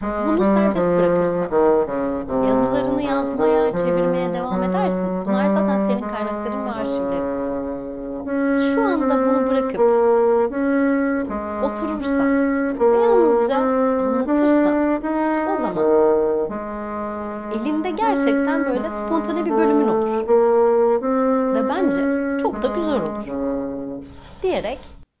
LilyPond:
\new Staff \with { instrumentName = "bassoon" } { \time 4/4 \tempo 4 = 80 gis8 g8 f4 dis8 cis8 c4 | cis8 dis8 f4 fis4 g4 | gis4 cis2 cis'4 | c'4 ais4 cis'4 gis4 |
cis'4 ais4 c'4 d'4 | dis'4 dis4 gis2 | cis'4 gis4 a4 ais4 | c'4 cis'4 gis4 cis4 | }